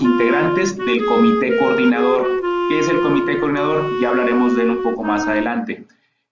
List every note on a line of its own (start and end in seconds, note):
0.01 0.75 F4
0.76 0.97 F#4
0.97 1.46 G#4
1.46 1.93 A#4
1.93 2.18 G#4
2.19 2.41 F#4
2.41 3.51 F4
3.52 4.98 F#4
4.98 5.47 D#4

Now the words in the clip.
integrantes del Comité Coordinador, ¿Qué es el comité coordinador? Ya hablaremos de él un poco más adelante.